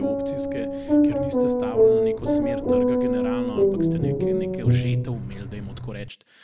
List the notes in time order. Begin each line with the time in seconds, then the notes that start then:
0.00 C#4
0.88 D4
1.11 C#4
1.32 B3
1.74 A3
2.24 D4
2.41 C#4
2.66 B3
3.56 G3
3.75 E3
4.01 C#3
4.19 F#3
4.64 B2